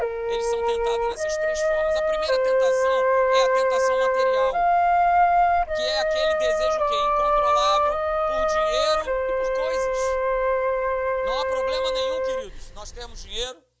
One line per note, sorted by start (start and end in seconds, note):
0.00 1.13 A#4
1.16 2.27 D#5
2.27 4.52 C5
4.52 5.65 F5
5.66 6.79 D#5
6.79 7.90 D5
7.90 9.03 D#5
9.06 12.45 C5